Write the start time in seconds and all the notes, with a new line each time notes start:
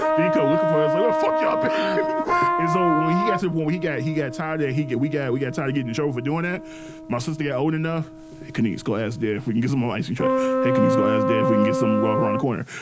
0.00 D#4
2.28 F4
3.40 D#4
10.18 C4